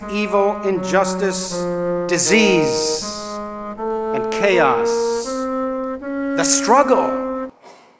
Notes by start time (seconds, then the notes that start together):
0.00 G#3
0.73 F#3
1.49 F3
2.24 D#3
3.00 G#3
3.76 A3
4.50 A#3
5.23 C4
6.00 C#4
6.73 C4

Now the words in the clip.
evil, injustice, disease, and chaos. The struggle